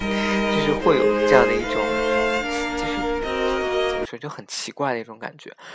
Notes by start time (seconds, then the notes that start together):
0.00 G3 D#4 A#4 D#5
0.80 G#3 G#4 C5
1.59 A3 C5 F5
2.40 A#3 D4 A#4
3.22 C4 F#4 D#5
3.61 A#3